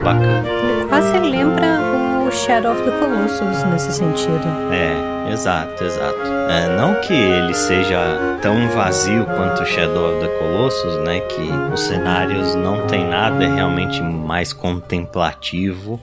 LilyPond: <<
  \new Staff \with { instrumentName = "clarinet" } { \time 4/4 \tempo 4 = 136 ais'8 c''8 d''4 e''4 f''4~ | f''4 cis''4 dis''4 f''4~ | f''4 dis''2.~ | dis''2 f''4 fis''4 |
gis''8 fis''8 f''4 fis''4 gis''4 | fis''4 f''4 dis''2~ | dis''2 f''8 fis''8 gis''4 | dis''2 f''2 | }
  \new Staff \with { instrumentName = "horn" } { \time 4/4 f'4 ais'2 a'4 | c''4 ais'4 gis'2~ | gis'1~ | gis'4 c''4 cis''2 |
dis''4 ais'2 gis'8 cis''8~ | cis''8 c''8 cis''4 c''2~ | c''2 gis'2~ | gis'1 | }
  \new Staff \with { instrumentName = "clarinet" } { \time 4/4 d'8 dis'8 f'4 g'4 c'4 | f'4. fis'8 f'8 dis'4 cis'8~ | cis'4 c'2.~ | c'4 gis'2 ais'4 |
gis'2 fis'8 f'8 dis'8 f'8 | fis'4 gis'2.~ | gis'4. fis'8 f'8 dis'8 cis'4~ | cis'4 c'4 cis'2 | }
  \new Staff \with { instrumentName = "double bass" } { \time 4/4 ais,4 ais8 a8 g4 f4 | a4 ais4 c'4 cis'4 | cis4 gis2.~ | gis2 cis'4 c'8 ais8 |
c'4 d'4 dis'8 cis'8 c'8 ais8 | dis4 f8 fis8 gis2~ | gis2 cis8 dis8 f8 fis8 | gis4 gis,4 cis2 | }
>>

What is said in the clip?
bacana. Ele quase lembra o Shadow of the Colossus nesse sentido. É, exato, exato. É, não que ele seja tão vazio quanto Shadow of the Colossus, né? Que os cenários não tem nada, é realmente mais contemplativo.